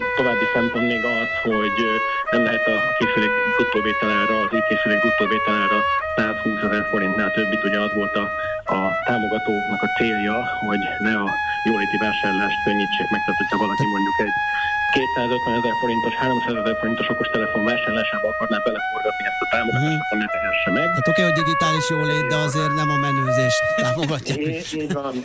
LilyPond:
\new Staff \with { instrumentName = "trumpet" } { \time 4/4 \tempo 4 = 80 b'4 e''4 cis''4 dis''4 | b'4 cis''4 dis''4 cis''4 | dis''2.~ dis''8 e''8 | fis''2. gis''4~ |
gis''2 ais''4 gis''4 | ais''2 dis''2~ | dis''4 fis''2 e''4 | dis''8 cis''8 b'4 cis''4 dis''4 | }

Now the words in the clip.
további szempont még az, hogy nem lehet a készülék bruttó vételára, az új készülék bruttó vételára 120 ezer forintnál többit, ugye az volt a, a támogatóknak a célja, hogy ne a jóléti vásárlást könnyítsék meg, tehát hogyha valaki mondjuk egy 250 ezer forintos, 300 ezer forintos okostelefon vásárlásába akarná beleforgatni ezt a támogatást, uh-huh. akkor ne tehesse meg. Tehát oké, okay, hogy digitális jólét, de azért nem a menőzést támogatja. így, így van,